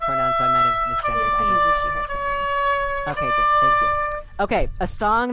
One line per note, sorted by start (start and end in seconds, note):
0.00 1.02 E5
1.02 2.08 D5
2.08 3.13 C#5
3.15 4.21 D5